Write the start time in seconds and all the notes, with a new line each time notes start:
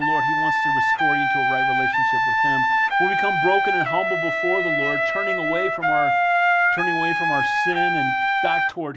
0.00 A5
0.98 G5
1.93 A5
2.90 G5
3.85 E5
5.82 F5
6.77 G#5
7.74 G5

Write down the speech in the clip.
Lord, He wants to restore you into a right relationship with Him. When we become broken and humble before the Lord, turning away from our turning away from our sin and back toward